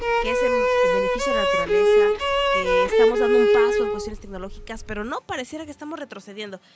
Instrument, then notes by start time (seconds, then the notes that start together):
violin
0.00 A#4
0.24 B4
1.18 C#5
1.67 G#4
2.19 C#5
2.64 B4
2.90 A4
3.13 G#4